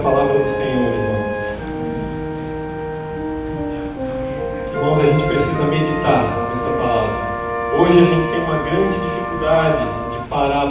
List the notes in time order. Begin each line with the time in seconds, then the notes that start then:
0.00 G#3 D#4 C5 G#5
1.57 D#3 A#4 G5
3.15 D#4
3.55 D4
3.96 C4 C5
4.36 A#3
4.72 A3 F4 F5
5.53 F3 A4 D#5
6.29 A#3 A#4 D5